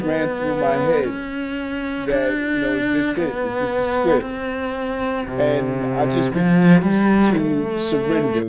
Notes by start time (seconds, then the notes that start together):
0.00 B3
1.03 C#4
2.11 D4
3.17 B3
4.21 C4
5.27 C3
6.34 F3
6.81 G3
7.37 A3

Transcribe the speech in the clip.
ran through my head that, you know, is this it? Is this a script? And I just refused to surrender